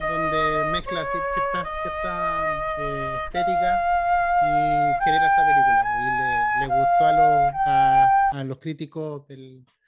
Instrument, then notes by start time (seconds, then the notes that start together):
flute
0.00 D#5
0.86 C#5
1.63 D#5
3.33 F5
5.00 G5
5.82 G#5
6.68 F5
7.52 G5